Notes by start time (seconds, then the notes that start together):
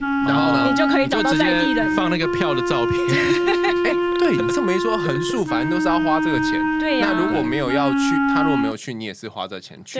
0.00 C#4
1.09 D#4
2.20 F4
5.44 D#4
7.65 C#4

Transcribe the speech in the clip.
然后呢你就可以找到在地人。放那个票的照片，哎，对你这么一说，横竖反正都是要花这个钱。对呀那如果没有要去，他如果没有去，你也是花这钱去。